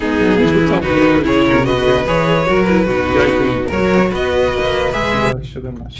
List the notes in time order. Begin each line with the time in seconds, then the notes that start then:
0.00 G#3 B3 D#4 G#4
0.20 F#3
0.39 E3 E4
0.64 C#4
0.80 D#3 D#4 F#4 B4
1.21 C#3 E4 G#4 C#5
1.46 A#4
1.63 B2 F#4 B4 D#5
2.06 E3 G#4 C#5
2.46 F#3 F#4 A#4
2.63 E4 B4
2.85 B2 D#4 F#4
3.67 F#3 F#4 A#4 C#5
4.10 B3 B4 D#5
4.53 A#3
4.92 G#3 G#4 E5